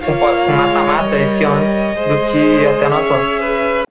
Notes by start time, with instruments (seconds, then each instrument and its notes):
0.00 cello A#3, viola F4, violin C#5 F5
0.49 cello G#3
0.97 cello G3, viola A#4, violin D#5
1.95 cello G#3, viola G#4, violin C5
2.90 cello C#4, violin C#5 E5
3.39 violin B4